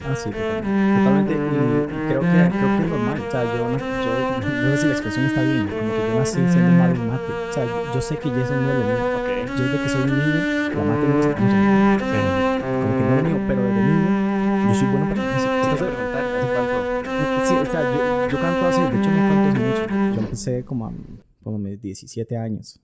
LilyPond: \new Staff \with { instrumentName = "cello" } { \time 4/4 \tempo 4 = 95 ais8 a8 g4 d4 dis8 f8 | g8 gis8 ais4 c'4 d'4 | dis'4 a4 f4 ais4~ | ais4 b2 cis'4 |
d'4 d4 g4 c'4 | c4 g2. | c'4 b2 c'4 | b4 c'4 g4 a8 g8 | }